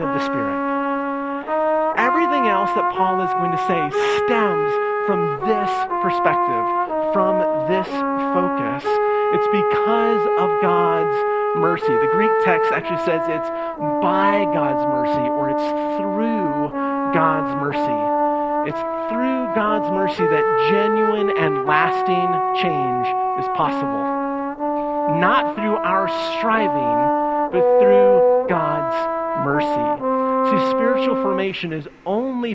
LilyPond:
\new Staff \with { instrumentName = "trombone" } { \time 4/4 \tempo 4 = 61 cis'4. dis'8 f'4 fis'4 | gis'4. fis'8 f'4 dis'4 | cis'4 gis'2. | a'4 e'4 d'2~ |
d'4 cis'4 d'4 e'4 | d'8 a'4 g'8 fis'2 | cis'4 d'4 e'4 d'4 | b4 e'4 d'8 c'4. | }